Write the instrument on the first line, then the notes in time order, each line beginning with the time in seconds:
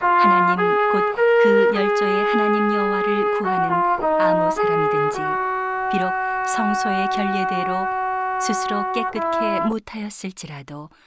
trombone
0.01 F4
0.57 G#4
1.17 A#4
1.74 G#4
3.44 F#4
3.69 F4
4.01 D#4
4.56 G#4
5.14 F#4
9.14 E4